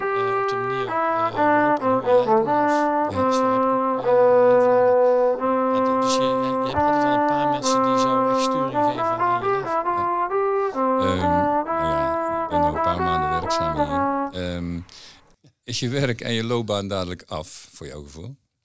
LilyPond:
\new Staff \with { instrumentName = "trombone" } { \time 4/4 \tempo 4 = 134 g'2 e'4 d'4 | c'8 b8 a8 d'4. c'4~ | c'4 b2. | c'2. d'4~ |
d'4 c'2~ c'8 d'8 | e'8 f'8 g'8 e'8 f'4 g'4 | c'4 d'4 e'2 | d'8 e'8 fis'4 e'8. d'16 cis'4 | }